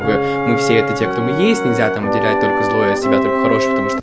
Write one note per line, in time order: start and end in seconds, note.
0.00 1.00 C#3
0.00 2.02 C#4
0.00 1.00 G#4
0.00 1.01 F5
1.00 2.00 F#3
1.00 2.02 A#4
1.00 2.01 F#5
2.01 3.02 B3
2.01 3.00 D4
2.01 4.00 G4
2.01 3.01 D5
3.00 4.00 C4
3.00 4.00 E5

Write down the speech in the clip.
бы мы все это те, кто мы есть, нельзя там отделять только злое от себя, только хорошее, потому что